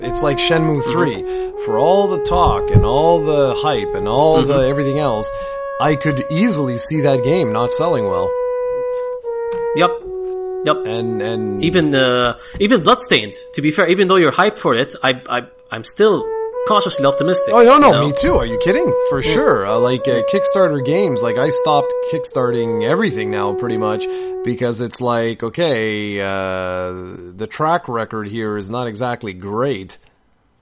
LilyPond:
\new Staff \with { instrumentName = "horn" } { \time 4/4 \tempo 4 = 78 f'4 ais'8 fis'8 gis'2~ | gis'2 cis''2~ | cis''4 b'2. | ais'4 fis'2. |
b'1~ | b'4 a'8 b'8 cis''4 d''8 cis''8 | b'4 a'8 b'8 cis''4 b'4~ | b'4 ais'4 fis'2 | }